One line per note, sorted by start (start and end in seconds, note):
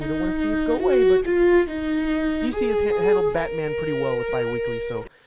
0.00 0.80 D#4
0.80 1.22 F#4
1.25 1.67 F4
1.67 2.51 D#4
2.52 3.35 G#4
3.35 5.04 A#4